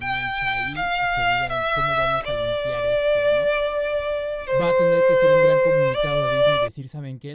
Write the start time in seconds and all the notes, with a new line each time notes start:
0.00 G5
0.75 F5
1.48 E5
2.25 D5
4.46 C5
5.94 D5